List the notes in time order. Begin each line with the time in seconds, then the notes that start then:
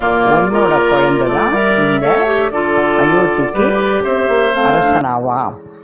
0.00 A#2 A#3 F4 D5
0.50 A#3 F4 A#4
1.25 A3 D5
1.50 G3 A#4 E5
2.00 A3 A4 C#5
2.26 G4
2.51 D3 F4 A4 D5
3.53 G3 G4 B4
4.03 C4 C5 E5
4.28 A#3
4.52 A3 C4 F5
4.81 D4